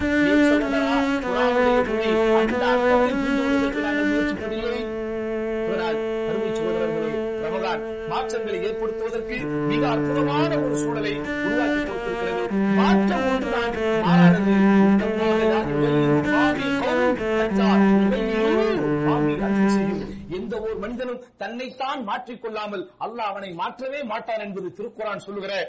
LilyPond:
\new Staff \with { instrumentName = "cello" } { \time 4/4 \tempo 4 = 96 d'4 cis'4 b4 a4 | b4 cis'4 d'4 a4~ | a1~ | a2. d4~ |
d2 d'4 ais4 | g4 c'8 ais8 a8 f8 g4 | a4 d4 d'8 cis'8 b8 a8 | g4 a4 d4 g4 | }